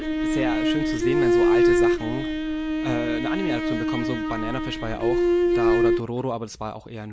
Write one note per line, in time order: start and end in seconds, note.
0.00 1.00 D#4
1.00 1.97 F4
1.97 4.97 D#4
5.00 6.00 F4